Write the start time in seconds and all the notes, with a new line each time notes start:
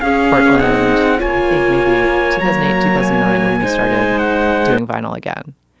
0.00 C#4 G#4 F5
0.59 C4 D#4 F#5
1.18 A#3 F4 C#5 G#5
2.39 F#3 A#3 A#5
3.00 G#5
3.61 G#3 D#4 C5
4.18 F#5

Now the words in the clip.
Portland. I think maybe 2008, 2009 when we started doing vinyl again.